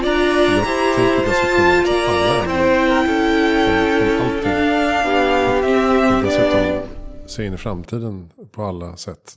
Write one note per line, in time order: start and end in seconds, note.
0.00 0.64 D4
0.00 0.61 F4
0.00 0.62 D5
0.00 1.26 A#5
0.64 1.25 E4
0.64 1.24 G4
0.64 1.85 C5
1.24 2.45 F4
1.24 1.84 F4
1.24 1.84 A5
1.84 2.44 A#3
1.84 2.45 D5
1.84 2.45 A#5
2.45 3.06 C4
2.45 4.41 E4
2.45 2.88 C5
2.45 4.43 G5
2.88 3.03 A#4
3.06 4.42 C#4
3.06 5.03 A4
4.41 5.62 D4
4.41 5.03 D4
4.41 5.62 F5
5.03 5.63 B3
5.03 6.85 G4
5.62 6.23 C4
5.62 6.25 C4
5.62 6.22 E5
6.23 6.84 B3
6.23 6.85 D4
6.23 6.84 D5